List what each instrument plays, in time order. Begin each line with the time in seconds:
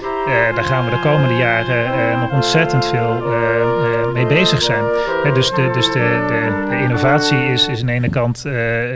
0.00 bassoon E4, clarinet G4, oboe C5, flute A#5
0.49 bassoon F4, clarinet F4, flute G#5
0.93 bassoon F3
1.83 bassoon C4, clarinet E4, flute G5
2.29 bassoon A3, clarinet F4, flute F5
3.19 bassoon A#3, oboe A#4, flute D5
4.13 bassoon A3, oboe C5, flute D#5
4.59 bassoon A#3, oboe A#4, flute D5
5.03 bassoon E3, clarinet G4, flute C5
5.50 bassoon F3, clarinet F4, oboe A4
5.74 clarinet E4
5.96 bassoon F#3, clarinet D4, flute D5
6.43 bassoon G3, flute A#4
6.68 oboe G4
6.88 bassoon D3, oboe F#4, flute A4